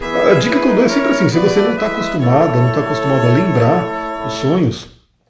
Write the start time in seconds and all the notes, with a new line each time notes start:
0.00 E3 B3 G#4 E5
0.43 E4 B4
0.66 D#4
0.86 C#4 A#4 C#5
1.31 B3 F#4 B4 D5
1.55 A3
1.75 G#3 E4 E5
2.19 A3 A4 C#5
4.16 A2